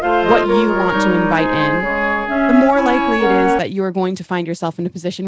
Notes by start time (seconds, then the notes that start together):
0.00 A3 F4 C5 F5
0.23 D#5
0.46 A#3 A#4 C#5
0.66 G#3
0.89 G3 D#4
1.36 G#3 G#4 C5
1.80 C#3 G#3 C#5
2.27 C#4 E5
2.71 E4 C#5 G#5
3.18 A#3 C#4 F#5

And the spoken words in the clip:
what you want to invite in, the more likely it is that you are going to find yourself in a position